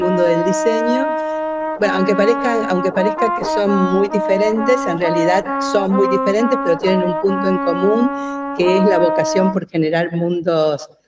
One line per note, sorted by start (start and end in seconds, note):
0.00 1.80 D#4
1.80 2.94 C#4
2.97 3.17 D#4
3.17 3.40 F4
3.44 3.65 D#4
3.65 4.09 C#4
4.09 4.55 D#4
4.55 5.00 C#4
5.02 5.44 D#4
5.44 5.89 C#4
5.91 6.36 C4
6.36 6.81 C#4
6.82 7.25 D#4
7.25 8.62 C#4
8.64 9.55 D#4